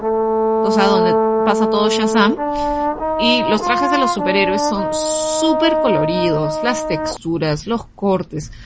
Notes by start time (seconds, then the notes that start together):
0.00 A3
2.36 D4
2.98 D#4
3.60 F4
4.17 D4
4.75 D#4